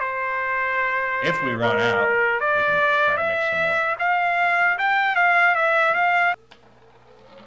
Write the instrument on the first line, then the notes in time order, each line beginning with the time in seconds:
trumpet
0.00 C5
1.62 A#4
2.40 D5
3.17 E5
3.99 F5
4.78 G5
5.15 F5
5.55 E5
5.94 F5